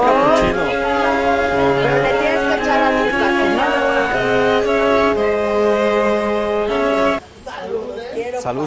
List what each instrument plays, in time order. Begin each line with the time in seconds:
0.00 cello C4, horn D#4, violin G#4, clarinet D#5
0.49 horn C#4, cello C#4, clarinet F5
1.52 cello C#3
2.08 cello C#4
2.33 clarinet F#5
2.57 cello C4, horn D#4, clarinet G#5
3.10 cello C#4, horn F4, violin C#5
3.59 cello A#3, horn C#4, clarinet F#5
4.10 cello C4, horn G#4, violin D#5
4.64 cello C#4, violin C#5, clarinet E5
5.15 cello G#3, violin C5, clarinet D#5
6.68 cello C#4, violin C#5, clarinet E5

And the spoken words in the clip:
capuchino? Pero le tienes que echar azúcar, si no, no. Salud,